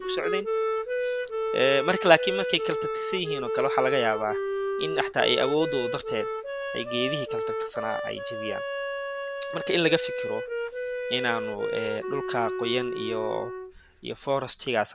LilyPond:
\new Staff \with { instrumentName = "clarinet" } { \time 4/4 \tempo 4 = 140 fis'8 gis'8 a'4 b'4 a'4~ | a'4 b'4 a'4. gis'8 | a'2 g'2 | a'4 b'4 a'4 cis''4 |
d''4 a'4 d''4 cis''4~ | cis''2. b'4~ | b'8 ais'8 b'2 ais'4 | fis'1 | }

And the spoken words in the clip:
ku socdeen marka laakiin markay kala tagtagsan yihiin oo kale waxaa laga yaabaa in xataa ay awoodooda darteed ay geedihii kala tagtagsanaa ay jebiyaan. Marka in laga fikiro inaanu dhulka qoyan iyo iyo forestigaas